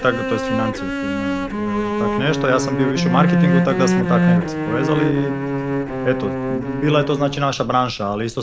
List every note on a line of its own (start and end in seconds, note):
0.00 0.73 C4
0.76 1.50 C#4
1.51 2.23 G#3
2.23 2.94 C#3
2.94 3.68 F3
3.68 4.04 F#3
4.04 4.40 F3
4.43 5.14 D#3
5.14 5.87 C#3
5.88 6.61 C3
6.61 7.34 C#3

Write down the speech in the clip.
tako da to je financija, ne, tak nešto. Ja sam bio više u marketingu, tako da smo tak nekak se povezali eto, bila je to znači naša branša, ali isto